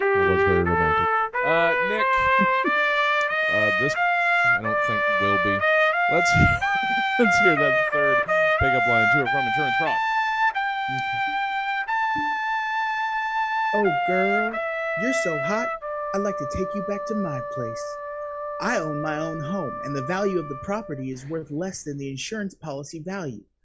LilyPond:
\new Staff \with { instrumentName = "trumpet" } { \time 4/4 \tempo 4 = 91 g'4 a'4 b'4 c''4 | d''4 dis''4 f''4 d''4~ | d''8 dis''8 f''4 g''4 f''8 dis''8 | d''8 dis''8 f''4 g''4 a''4 |
g''2 a''2~ | a''4 f''4 e''2 | d''1~ | d''1 | }